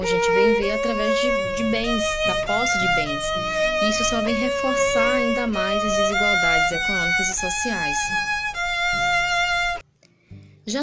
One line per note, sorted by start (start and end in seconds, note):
0.02 0.61 A#4
0.61 1.83 C#5
1.83 2.44 D#5
2.47 3.06 F5
3.06 4.26 D#5
4.26 5.49 C#5
5.53 6.12 D#5
6.12 6.71 F5
6.71 7.32 F#5
7.37 8.54 G#5
8.54 9.76 F5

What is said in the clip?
a gente bem vê, através de, de bens, da posse de bens. E isso só vem reforçar ainda mais as desigualdades econômicas e sociais. Já